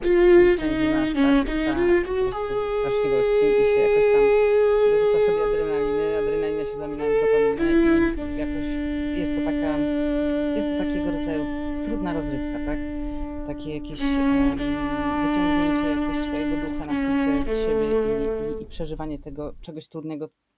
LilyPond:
\new Staff \with { instrumentName = "viola" } { \time 4/4 \tempo 4 = 103 f'4 dis'4 cis'8 dis'8 f'8 fis'8 | gis'1~ | gis'1 | a'4 e'4 d'2~ |
d'1~ | d'1 | cis'4 d'2.~ | d'4 cis'4 a2 | }